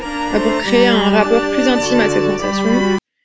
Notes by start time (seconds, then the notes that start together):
0.00 A#3 D4 A#4 A#5
0.33 A3 C5
0.63 G3 G4 D5
1.19 D4 A5
1.78 D3 F#4
2.39 G3 G4 B5
2.72 F#4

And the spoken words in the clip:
bah, pour créer un rapport plus intime à ces sensations.